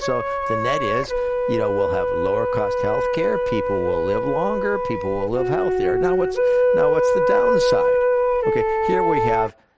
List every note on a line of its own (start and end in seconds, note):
0.00 1.05 C#5
1.08 5.29 B4
5.30 6.35 F#4
6.35 8.42 B4
8.42 9.47 A4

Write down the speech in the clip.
So the net is, you know, we'll have lower cost health care. People will live longer. People will live healthier. Now what's, now what's the downside? Okay. Here we have